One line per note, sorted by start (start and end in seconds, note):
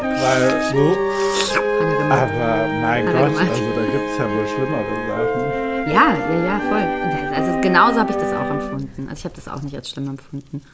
0.00 0.73 C4
0.00 0.75 D#4
0.00 0.74 D#5
0.00 0.38 G5
0.41 0.73 G#5
0.73 1.46 G3
0.73 1.48 G4
0.73 1.48 C#5
0.73 1.46 A#5
1.48 2.18 G#3
1.48 2.20 G#4
1.48 2.21 C5
1.48 2.20 G#5
2.18 2.91 D#3
2.18 5.49 D#4
2.18 2.94 A#4
2.18 2.93 G5
2.94 5.13 G#3
2.94 5.84 C5
2.94 5.13 G#5
5.15 5.88 A3
5.15 6.59 F5
5.51 5.86 C4
5.84 6.62 A#3
5.84 7.32 D4
5.84 6.21 A#4
6.24 6.60 G#4
6.59 7.35 B3
6.59 8.80 G4
6.59 7.32 G5
7.33 8.06 C4
7.33 8.08 C4
7.33 8.07 D#5
8.06 8.81 G3
8.06 8.79 B3
8.06 8.80 D5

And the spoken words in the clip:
weil so. Hat er gemacht. Aber mein Hat Gott, also da gibt es ja wohl schlimmere Sachen. Ja, ja, ja, voll. Also genauso habe ich das auch empfunden. Also ich habe das auch nicht als schlimm empfunden.